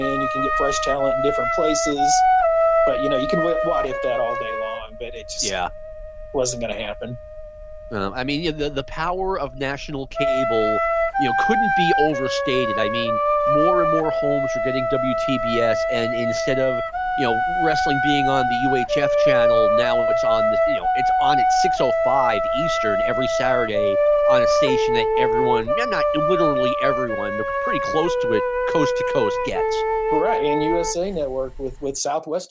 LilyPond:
\new Staff \with { instrumentName = "flute" } { \time 4/4 \tempo 4 = 62 dis''4 e''4 fis''8 e''8 dis''4 | cis''4 dis''2.~ | dis''2~ dis''8 e''4 g''8~ | g''8 cis''4 d''4 e''4.~ |
e''4. fis''2 d''8~ | d''8 e''4 fis''4 e''4.~ | e''8 d''4 a'4 d''4. | cis''4 b'4. a'4. | }